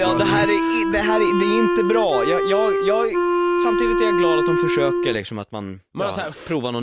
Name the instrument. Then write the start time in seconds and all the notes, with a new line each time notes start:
clarinet
0.00 E4
1.02 F4
2.08 G4
3.10 F4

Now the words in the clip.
ja, det, här är, det här är, det är inte bra. Jag, jag, jag, samtidigt är jag glad att de försöker liksom att man Men ja, här- provar något